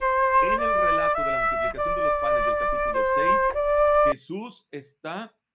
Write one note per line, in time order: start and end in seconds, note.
0.00 0.57 C5
0.57 1.14 D5
1.14 1.73 E5
1.76 2.93 D5
2.93 3.52 C5
3.53 4.12 D5